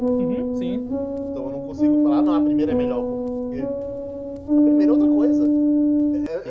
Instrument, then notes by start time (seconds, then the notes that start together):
tuba
0.00 B3
0.90 C#4
1.77 D4
2.69 B3
3.58 C#4
4.47 D4